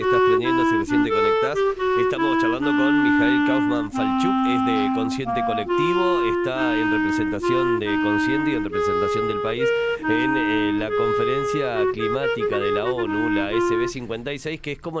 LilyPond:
\new Staff \with { instrumentName = "clarinet" } { \time 4/4 \tempo 4 = 138 fis'4 e'4 d'8 a'4 g'8 | fis'4 e'4 d'2~ | d'4 c'2. | ais4 f'2 dis'4~ |
dis'4 f'4 dis'2 | gis'2 ais'4 dis'4~ | dis'4 gis'2 fis'8 gis'8 | ais'8 gis'16 fis'16 gis'8 fis'16 f'16 dis'4 f'4 | }